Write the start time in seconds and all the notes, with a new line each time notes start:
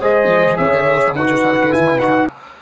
0.00 G#3 G#4 C5 D#5
0.57 C#4 C#5 E5
1.15 D#4 F#4 B4 F#5
1.70 E4 G#5
1.98 D#4 F#4 F#5